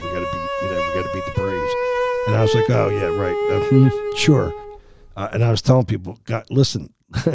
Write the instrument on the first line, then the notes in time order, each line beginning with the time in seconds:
violin
0.00 C#5
1.34 B4
2.37 A4
2.71 G#4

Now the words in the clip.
We got to beat, you know, we got to beat the Braves." And I was like, "Oh yeah, right, uh, hmm, sure." Uh, and I was telling people, God, "Listen,